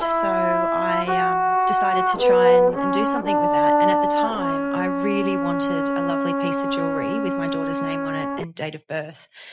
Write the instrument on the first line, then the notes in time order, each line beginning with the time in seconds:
trombone
0.00 E4
1.07 F#4
2.17 B3
2.72 C#4
3.24 D4
4.33 C#4